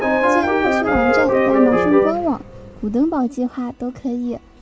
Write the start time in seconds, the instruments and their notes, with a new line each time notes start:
0.00 tuba C4, trombone D#4, horn C5, trumpet G#5
0.21 tuba D4, trombone F4
0.42 tuba D#4, trombone G4, horn A#4, trumpet G5
0.63 tuba C4, horn D#5
0.83 tuba G#3, trombone G#4, horn C5, trumpet F5
1.06 tuba A#3
1.28 tuba C4, trombone G4, trumpet D#5
1.49 tuba G#3, trumpet D5
1.71 tuba F3, trombone G#4
1.89 tuba G3, trombone G4, horn B4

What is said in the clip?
资源获取网站、亚马逊官网、古登堡计划都可以。